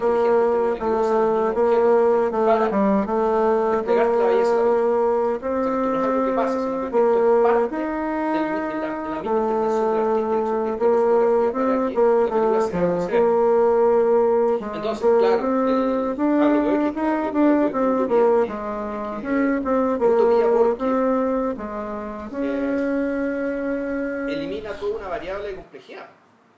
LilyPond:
\new Staff \with { instrumentName = "bassoon" } { \time 4/4 \tempo 4 = 78 ais4 a4 ais4 a8 g8 | a4 ais2 c'4~ | c'4 ais4 dis'2 | a2 ais4 c'8 ais8 |
a8 f8 ais2 gis8 ais8 | c'4 d'4 dis'8 d'8 c'8 ais8 | gis4 cis'8 c'8 ais4 c'4 | gis4 cis'2. | }